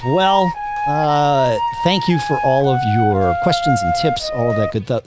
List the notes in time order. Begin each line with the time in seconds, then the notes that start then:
0.00 A#5
0.53 G#5
1.06 A#5
2.09 G#5
2.62 F#5
3.13 F5
4.19 D#5